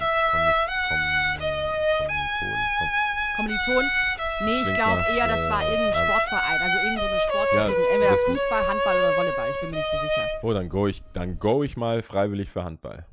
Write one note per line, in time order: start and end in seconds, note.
0.00 0.67 E5
0.67 1.37 F#5
1.40 2.08 D#5
2.08 3.47 G#5
3.47 4.17 F#5
4.17 5.57 E5
5.58 5.93 D#5
5.94 6.26 E5
6.26 6.96 F#5
6.96 7.29 D#5
7.29 7.64 C#5
7.67 8.34 B4
8.34 9.72 C#5
9.72 10.42 D#5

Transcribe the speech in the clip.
Kommuni Kommi Kommilitonen, Kom Kommiliton. Nee, ich glaube eher, das war äh, irgendein ab- Sportverein, also irgendeine so eine Sportgruppierung. Ja, Entweder Fußball, Handball oder Volleyball. Ich bin mir nicht so sicher. Oh, dann go ich, dann go ich mal freiwillig für Handball.